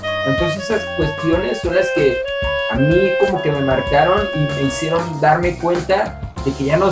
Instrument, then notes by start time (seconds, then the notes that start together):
clarinet
0.02 D#5
0.57 C#5
1.69 C5
2.24 C#5
2.77 C5
3.34 C#5